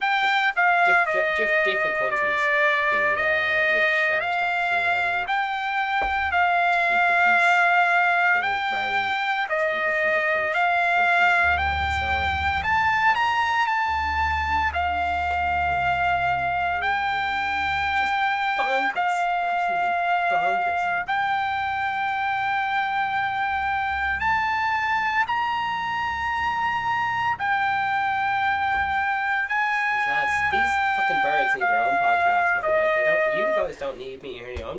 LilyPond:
\new Staff \with { instrumentName = "trumpet" } { \time 4/4 \tempo 4 = 57 g''8 f''8 dis''4 d''4 dis''4 | f''4 g''4 f''2 | g''4 dis''4 f''4 g''4 | a''8 ais''8 a''4 f''2 |
g''2 f''2 | g''2. a''4 | ais''2 g''2 | gis''4 g''4 f''4 dis''4 | }